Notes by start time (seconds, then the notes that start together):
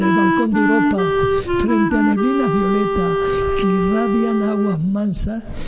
0.00 E4
0.51 D4
0.95 G4
1.45 F4
1.67 E4
1.90 D4
2.15 G4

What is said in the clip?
el balcón de Europa, frente a neblinas violetas que irradian aguas mansas,